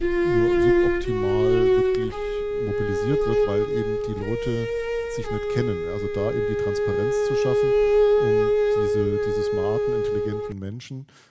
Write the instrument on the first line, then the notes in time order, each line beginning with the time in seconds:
viola
0.00 F4
1.04 F#4
2.11 G#4
4.21 A#4
5.24 G#4